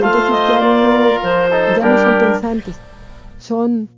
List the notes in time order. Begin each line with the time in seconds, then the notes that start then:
0.00 A3 F4 C5 F5
0.31 D#5
0.59 A#3 D5
0.91 A#4
1.22 F3 C5
1.50 D#4 A4
1.81 G3 D4 G4 A#4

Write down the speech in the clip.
entonces ya no, ya no son pensantes, son